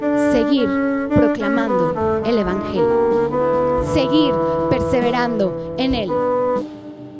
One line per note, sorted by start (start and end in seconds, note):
0.00 0.55 D4
0.55 1.09 C#4
1.09 1.36 D4
1.39 1.66 C#4
1.66 1.93 B3
1.94 2.20 A3
2.20 2.75 G#3
2.75 3.30 A#3
3.30 3.84 B3
3.84 6.04 E3
6.06 6.61 B3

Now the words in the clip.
seguir proclamando el Evangelio, seguir perseverando en él.